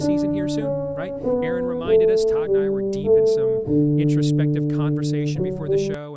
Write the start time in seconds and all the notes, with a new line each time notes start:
0.00 D4
0.60 C#4
1.23 B3
1.86 A3
2.46 G3
3.04 A3
3.66 D3
5.37 F#3
5.66 G3